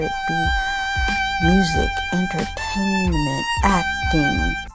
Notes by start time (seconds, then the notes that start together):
0.00 G5
2.56 A5
3.12 A#5
3.61 G5